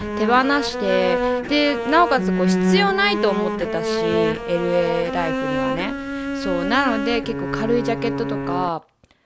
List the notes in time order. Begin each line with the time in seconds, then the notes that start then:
0.00 G#3
0.37 A#3
0.71 B3
1.47 A#3
2.17 F#3
2.86 G#3
3.63 A3
4.35 A#3
5.06 C4
5.79 C#4
7.24 C#3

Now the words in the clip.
手放して、で、なおかつこう必要ないと思ってたし、LA ライフにはね。そう、なので結構軽いジャケットとか、